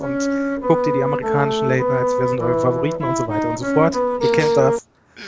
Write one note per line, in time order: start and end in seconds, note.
0.00 0.60 C#4
0.60 1.20 B3
1.21 1.77 A3
1.77 2.37 B3
2.38 2.98 E3
2.99 3.28 E4
3.28 3.58 D#4
3.61 3.91 C#4
3.91 4.19 B3
4.19 4.79 A#3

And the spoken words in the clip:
Und guckt ihr die amerikanischen Late Nights? Wer sind eure Favoriten und so weiter und so fort? Ihr kennt das.